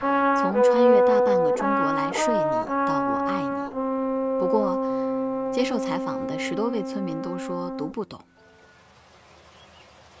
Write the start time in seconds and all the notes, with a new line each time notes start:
0.01 C#4
0.53 B3
1.60 C#4
2.16 D#4
2.66 C#4
3.71 C4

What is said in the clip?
从“穿越大半个中国来睡你”到“我爱你”。不过，接受采访的十多位村民都说读不懂。